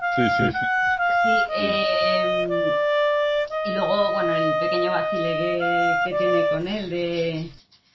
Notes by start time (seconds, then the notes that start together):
0.00 F5
0.52 F#5
0.98 F5
1.48 D#5
2.48 D5
3.49 D#5
5.59 F5
6.10 D5